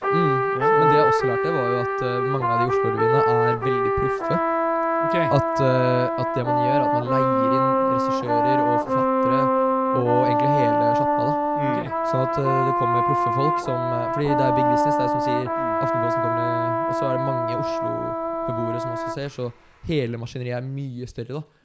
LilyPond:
\new Staff \with { instrumentName = "trombone" } { \time 4/4 \tempo 4 = 100 g'4 a'4 g'2 | f'8 g'8 a'4 g'4 e'4~ | e'2~ e'8. d'4 c'16~ | c'4.~ c'16 d'4 c'4~ c'16~ |
c'8. d'2. e'16~ | e'8. f'2 e'4 d'16~ | d'4.~ d'16 e'2~ e'16~ | e'1 | }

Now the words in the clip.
Mm. ja. Men det jeg også lærte, var jo at uh, mange av de Oslo-revyene er veldig proffe. Okay. At, uh, at det man gjør, at man leier inn regissører og forfattere og egentlig hele sjappa. da Mm. ok. Sånn at uh, det kommer proffe folk som Fordi det er big business, det er som sier Mm. Aftenposten kommer i Og så er det mange Oslo-beboere som også ser, så hele maskineriet er mye større, da.